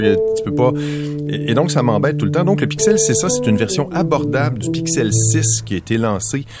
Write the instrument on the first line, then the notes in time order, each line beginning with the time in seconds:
tuba
0.00 A3
0.45 D3
2.78 A3
3.26 B3
3.68 F#3
3.90 E3
4.15 D3
4.37 B2
4.63 E3
5.09 A2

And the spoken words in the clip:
Tu peux pas. Et, donc, ça m'embête tout le temps. Donc, le Pixel, c'est ça. C'est une version abordable du Pixel 6 qui a été lancé